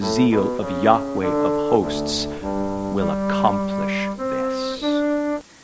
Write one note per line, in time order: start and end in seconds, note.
0.00 0.28 A2
0.30 0.60 B2
0.60 1.20 C#3
1.21 1.78 D3
1.78 2.38 D2
2.40 2.98 G2
2.98 4.17 G3
4.17 4.77 C4
4.81 5.41 D4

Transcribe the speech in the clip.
zeal of Yahweh of hosts will accomplish this.